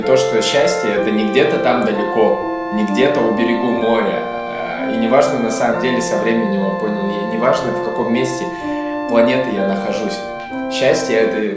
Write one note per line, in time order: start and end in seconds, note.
0.00 0.95 A3
0.00 0.96 A4
0.00 2.86 C5
0.00 0.96 F5
0.96 1.91 E4
0.96 1.91 G4
0.96 1.92 G5
1.91 2.38 F4
1.91 4.75 F4
1.91 3.81 A5
2.41 2.86 E4
2.86 3.34 D4
2.86 4.76 D5
3.35 3.83 C4
3.81 4.77 A#3
3.81 5.71 G5
4.75 5.70 C4
4.75 5.71 E4
4.75 8.57 C5
5.70 7.61 F3
5.70 10.49 F4
5.70 9.53 A5
7.62 8.10 F4
8.11 8.59 E4
8.60 9.06 D4
8.60 10.50 D5
9.06 9.53 C4
9.53 10.48 A#3
9.53 11.43 G5
10.49 11.43 C4
10.49 11.43 E4
10.49 11.43 C5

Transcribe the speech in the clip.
то, что счастье это не где-то там далеко, не где-то у берегу моря. а, И неважно на самом деле со временем я понял, и неважно в каком месте планеты я нахожусь. Счастье это